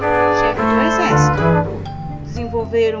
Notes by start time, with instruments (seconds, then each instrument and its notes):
0.00 double bass B3, trombone D4, trumpet G#4, oboe D5
0.56 double bass A3, trombone E4, trumpet A4, oboe C5
1.09 double bass D3, trombone F4, oboe B4
1.37 double bass E3, trombone E4, trumpet G#4
1.52 trombone D4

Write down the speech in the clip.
chefe do exército. Desenvolveram